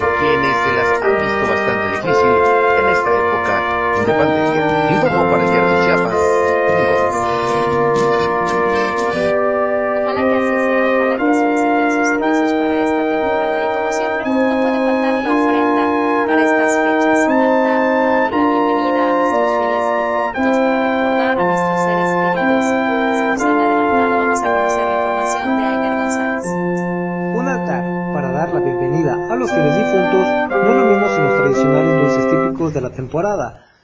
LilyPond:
<<
  \new Staff \with { instrumentName = "trumpet" } { \time 4/4 \tempo 4 = 59 d''4 dis''4 f''4 d''4 | g''4 f''4 dis''4 d''4~ | d''2 dis''4 f''4 | g''2 gis''2 |
g''4 a''4 ais''2 | g''4 a''4 g''4 f''4 | g''2 a''2~ | a''4 g''4 f''4 e''4 | }
  \new Staff \with { instrumentName = "horn" } { \time 4/4 ais'2 c''4 ais'4~ | ais'4 a'4 c''4 ais'4~ | ais'4 d''4 c''4 ais'4~ | ais'2 c''4 ais'4~ |
ais'4 c''4 ais'8 c''8 d''4 | c''2~ c''8 ais'8 a'4 | d''4 c''2.~ | c''4 d''4 c''8 b'8 c''4 | }
  \new Staff \with { instrumentName = "trombone" } { \time 4/4 f'4 g'4 f'2 | dis'8 d'8 c'4 f'2~ | f'4 g'2 f'4 | dis'2. f'4 |
dis'2 f'2 | e'4 f'4 e'4 f'4~ | f'4 e'4 f'2~ | f'4. d'8 g'2 | }
  \new Staff \with { instrumentName = "tuba" } { \time 4/4 ais4 g4 a4 ais4 | dis4 f4 a4 ais4~ | ais4 b4 c'4 d'4 | dis'4 cis'4 c'4 d'4 |
dis'4 c'4 d'4 ais4 | c'4 f4 c'4 d'8 c'8 | ais4 c'4 f2 | f'4 b4 g4 c'4 | }
>>